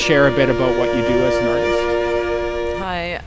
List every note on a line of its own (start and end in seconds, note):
0.00 2.84 A#3
0.00 2.84 F4
0.00 2.84 A#4
0.00 2.84 D5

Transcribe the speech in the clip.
share a bit about what you do as an artist? Hi,